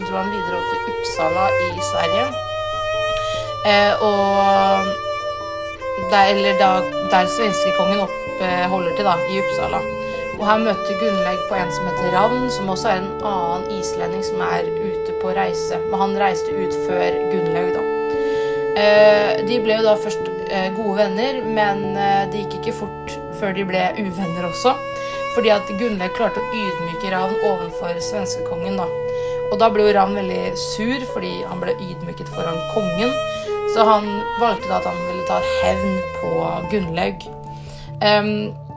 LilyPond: \new Staff \with { instrumentName = "violin" } { \time 4/4 \tempo 4 = 52 ais'4 c''8 d''8 dis''4 d''4~ | d''4 c''4 d''4 c''4~ | c''4 d''4 b'4 a'4~ | a'1~ |
a'1~ | a'4 cis''4. b'4 a'8 | b'1 | dis''4 gis'8 ais'8 c''2 | }